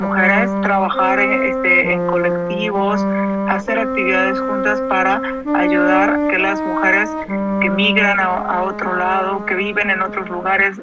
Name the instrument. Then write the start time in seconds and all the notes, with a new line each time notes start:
bassoon
0.00 G3
0.92 C4
1.83 F3
2.72 G3
3.66 C4
5.44 D4
6.36 D#4
7.27 G3
8.17 G#3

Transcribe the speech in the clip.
mujeres, trabajar en, este, en colectivos, hacer actividades juntas para ayudar que las mujeres que migran a, otro lado, que viven en otros lugares,